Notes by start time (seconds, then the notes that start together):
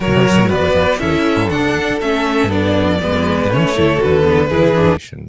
0.00 F#3 F#4 A#4 C#5
0.48 B3 B4 D5
0.98 C#4 E4 A4 E5
1.49 D4 F#5
2.00 A3 C#4 E5
2.48 B3 D4 D5
3.00 G#3 B3 B4
3.48 A3 C#4 C#5
3.75 E4 A4
3.97 D3 F#4 B4
4.23 B3
4.49 E3 E4 G#4
4.74 D4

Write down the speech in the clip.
person that was actually harmed and then the redemption and rehabilitation,